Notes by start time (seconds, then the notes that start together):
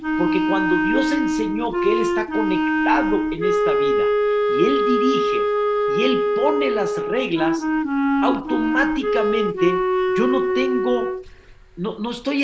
0.00 D#4
1.69 F4
2.27 D#4
3.37 G#4
7.32 E4
7.58 D#4
7.84 C#4
8.44 D#4
8.99 G#4
9.54 F#4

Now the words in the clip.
Porque cuando Dios enseñó que Él está conectado en esta vida y Él dirige y Él pone las reglas, automáticamente yo no tengo, no, no estoy